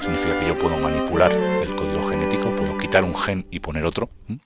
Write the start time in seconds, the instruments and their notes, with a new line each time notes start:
0.00 cello B3, viola D4, violin G4 F5
0.56 cello C4, viola C4, violin D#5
1.10 cello F#3, viola A3, violin A4 D5
1.39 violin C5
1.65 cello G3, viola D4, violin G4 B4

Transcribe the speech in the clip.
Significa que yo puedo manipular el código genético, puedo quitar un gen y poner otro.